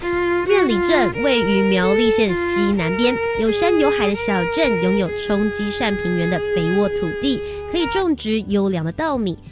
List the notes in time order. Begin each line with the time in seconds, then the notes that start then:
0.01 F4
0.46 F#4
0.68 F4
1.13 A#4
1.81 A4
2.27 F4
2.76 A#4
3.46 G#4
4.13 A#4
5.05 G#4
7.78 A#4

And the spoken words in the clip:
院里镇位于苗栗县西南边，有山有海的小镇，拥有冲积扇平原的肥沃土地，可以种植优良的稻米。